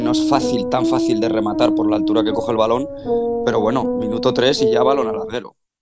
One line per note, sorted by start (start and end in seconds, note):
0.00 0.38 D#4
0.40 0.78 B3
0.78 1.51 E4
1.51 2.27 D#4
2.29 3.04 C#4
3.05 3.81 A#3
3.81 4.57 B3
4.57 5.33 A3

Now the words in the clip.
no es fácil, tan fácil de rematar por la altura que coge el balón, pero bueno, minuto tres y ya balón al larguero.